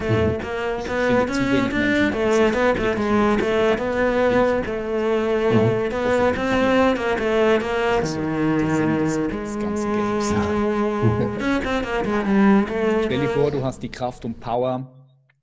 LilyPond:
\new Staff \with { instrumentName = "cello" } { \time 4/4 \tempo 4 = 142 a4 ais4 b4 cis'4 | d'4 a4 b8 a8 gis4 | a4 b2 a4~ | a2 b4 c'4~ |
c'8 ais8 a4 ais4 dis4~ | dis2 gis2~ | gis2. cis'8 c'8 | ais8 gis8 g4 a4 ais4 | }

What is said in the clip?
Mhm. Ich finde, zu wenig Menschen machen sich wirklich in der Tiefe Gedanken darüber, wer bin ich überhaupt? Mhm. Wofür bin ich ja. hier? Das ist so der Sinn des, des ganzen Games hier. Ja. Stell dir vor, du hast die Kraft und Power,